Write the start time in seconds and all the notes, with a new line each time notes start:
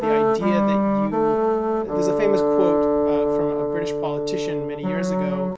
0.00 A3
0.40 G3
1.10 A3
1.87 D3
4.81 F#3